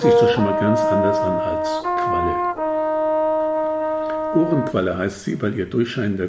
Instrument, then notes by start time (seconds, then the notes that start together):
trombone
0.00 A#3
0.38 D#4
1.83 F4
2.56 D#4